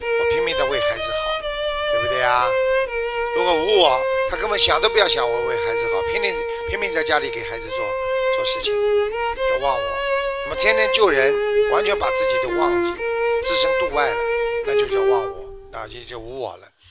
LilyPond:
\new Staff \with { instrumentName = "violin" } { \time 4/4 \tempo 4 = 125 ais'4 c''8 d''8 dis''4 d''4~ | d''4 c''4 ais'2 | c''4 ais'2.~ | ais'1 |
c''2 gis'4 ais'8 c''8 | cis''2 c''4 gis'4~ | gis'4 c''4 f'4 ais'4 | c''4 ais'4. gis'8 g'4 | }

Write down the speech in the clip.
我拼命的为孩子好，对不对啊？如果无我，他根本想都不要想，我为孩子好，拼命拼命在家里给孩子做做事情，叫忘我。那么天天救人，完全把自己都忘记了。置身度外了，那就叫忘我，那就就无我了。